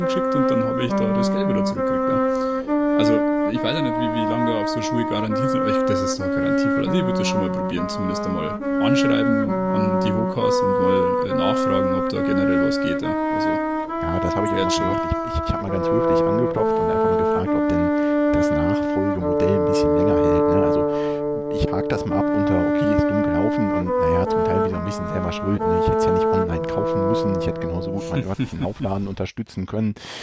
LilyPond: \new Staff \with { instrumentName = "bassoon" } { \time 4/4 \tempo 4 = 68 c'4 g4 c'4 d'4 | dis'2 c'4 cis'8. fis16~ | fis8. gis4 cis'4 fis4 b16~ | b8. c'4 cis'4 dis'4 e'16~ |
e'4.~ e'16 e4 a4 d'16~ | d'4.~ d'16 d2~ d16~ | d4 d'2 b8 a8 | gis4 a4 e2 | }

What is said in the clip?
geschickt und dann habe ich da das Geld wieder zurückgekriegt, ja. Also, ich weiß ja nicht, wie, wie lange da auf so Schuhe garantiert sind, aber ich, das ist doch garantievoll. Also ich würde das schon mal probieren, zumindest einmal anschreiben an die Hokas und mal äh, nachfragen, ob da generell was geht. Ja. Also, Ja, das habe ich auch mal schon. gemacht. Ich, ich, ich habe mal ganz höflich angeklopft und einfach mal gefragt, ob denn das Nachfolgemodell ein bisschen länger hält. Ne? Also ich hake das mal ab unter, okay, ist dumm gelaufen und naja, zum Teil bin ich auch ein bisschen selber schuld. Ne? Ich hätte es ja nicht online kaufen müssen. Ich hätte genauso gut meinen örtlichen Laufladen unterstützen können.